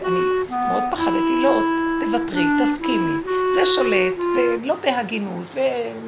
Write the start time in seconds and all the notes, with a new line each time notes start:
0.00 F#4
0.47 B3
0.96 E4
2.31 D4
2.79 E4
3.23 F#4
4.15 F4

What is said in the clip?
אני מאוד פחדתי, לא, תוותרי, תסכימי. זה שולט, ולא בהגינות, ו...